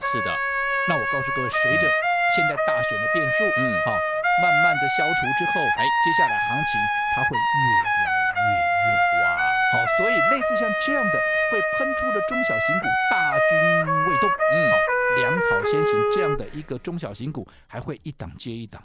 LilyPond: \new Staff \with { instrumentName = "trumpet" } { \time 4/4 \tempo 4 = 117 cis''2. dis''4 | f''4 dis''2.~ | dis''16 f''4 fis''4 gis''4 ais''8.~ | ais''16 gis''2 ais''4 gis''8 fis''16~ |
fis''16 f''2 fis''4 e''8.~ | e''16 dis''2.~ dis''8. | e''4 fis''4 dis''4 cis''4 | dis''4 b'4 ais'8 gis'4. | }